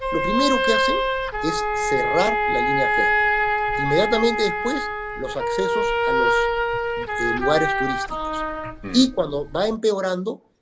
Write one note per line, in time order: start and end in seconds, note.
0.00 1.32 C5
1.32 5.37 G#4
5.38 7.07 A#4
7.07 7.40 G#4
7.40 8.07 G4
8.08 8.75 D#4